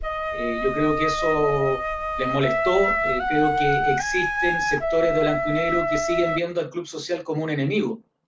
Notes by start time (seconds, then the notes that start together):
0.02 D#5
2.41 E5
3.19 F#5
3.99 G#5
4.80 E5